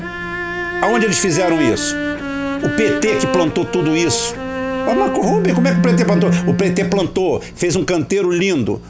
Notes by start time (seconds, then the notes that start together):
0.00 F4
1.30 E4
1.75 D4
2.19 C#4
2.60 D4
3.04 C4
3.47 A#3
4.35 C4
5.25 F3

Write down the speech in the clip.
Aonde eles fizeram isso? O PT que plantou tudo isso. Ah, Rubem, como é que o PT plantou? O PT plantou, fez um canteiro lindo.